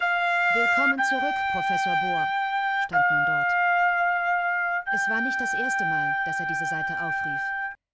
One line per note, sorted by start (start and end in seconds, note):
0.00 0.96 F5
0.97 2.90 G5
2.92 4.85 F5
4.85 7.75 G5